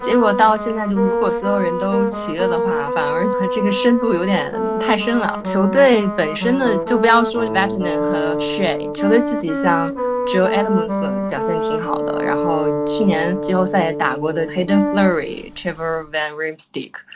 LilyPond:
\new Staff \with { instrumentName = "bassoon" } { \time 4/4 \tempo 4 = 127 b4 gis4 ais4 b4 | ais8 gis8 ais4 b2~ | b4. a4 gis4 fis8~ | fis8 gis4 fis8 e8 a4 a,8~ |
a,8 d2~ d8 d'4 | cis'4 b4 a4 g4 | a4 d2.~ | d2. d'4 | }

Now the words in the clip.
结果到现在就如果所有人都齐了的话，反而这个深度有点太深了。球队本身的就不要说 v e t e r n 和 Shay，球队自己像。Joe Edmondson 表现挺好的，然后去年季后赛也打过的 Hayden Flurry、Trevor Van Riemsdyk。